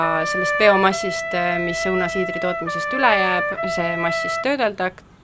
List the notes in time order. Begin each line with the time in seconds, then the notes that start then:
0.00 D5
0.90 E5
2.66 D5
3.56 E5